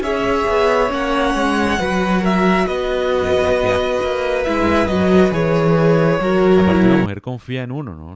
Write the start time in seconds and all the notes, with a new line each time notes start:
0.00 C#4 G#4 C#5 E5
0.49 B3
0.88 A#3 C#4 F#5
1.34 G#3
1.78 F#3 F#4 B4
2.21 A#4 E5
2.66 B3 B4 D#5
4.02 A#3
4.43 G#3 E4 E5
4.86 F#3 F#4 D#5
5.31 E3 G#4 C#5
6.19 F#3 F#4 A#4
6.67 E4